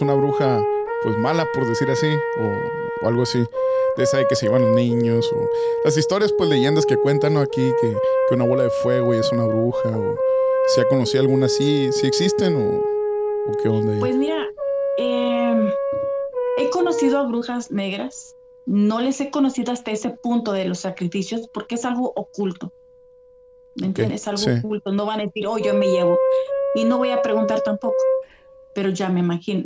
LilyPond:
\new Staff \with { instrumentName = "horn" } { \time 4/4 \tempo 4 = 68 gis'4 ais'2. | c''8 cis''8 c''8 ais'4. gis'4~ | gis'8 ais'8 c''8 cis''4. c''16 ais'16 c''8~ | c''8 gis'2.~ gis'8~ |
gis'8 cis''2 b'8 ais'8 b'8~ | b'1~ | b'1~ | b'4 c''4 cis''4. c''8 | }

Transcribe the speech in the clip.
una bruja, pues mala, por decir así, o, o algo así. De esa de que se llevan los niños, o las historias, pues leyendas que cuentan ¿no? aquí, que, que una bola de fuego y es una bruja, o si ha conocido alguna así, si existen, o, o qué onda ahí. Pues mira, eh, he conocido a brujas negras. No les he conocido hasta ese punto de los sacrificios porque es algo oculto. ¿Me entiendes? Es algo sí. oculto. No van a decir, oh, yo me llevo. Y no voy a preguntar tampoco. Pero ya me imagino,